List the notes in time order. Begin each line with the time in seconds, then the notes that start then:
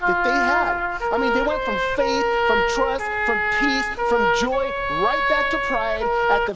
0.00 F4
1.00 A#4
1.48 C5
1.97 A#4
2.98 G#4
3.97 A#4
4.51 C#5
6.00 A#4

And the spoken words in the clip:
that they had. I mean, they went from faith, from trust, from peace, from joy, right back to pride at the